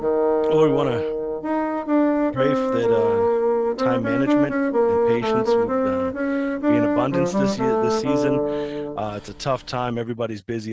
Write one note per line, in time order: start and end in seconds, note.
0.00 1.42 D#3
1.42 1.86 D#4
1.86 2.33 D4
2.35 2.82 C4
2.82 3.76 A#3
3.77 4.00 C4
4.03 4.25 C#4
4.25 4.48 D4
4.48 4.72 C#4
4.72 5.19 A#3
5.21 5.44 A3
5.44 5.67 A#3
5.67 6.13 C4
6.13 6.60 C#4
6.61 7.08 D4
7.11 7.31 F3
7.31 7.55 G3
7.58 8.02 A3
8.02 8.97 D3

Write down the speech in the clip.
Lord, we want to pray for that uh, time management and patience would uh, be in abundance this year, this season. Uh, it's a tough time. Everybody's busy.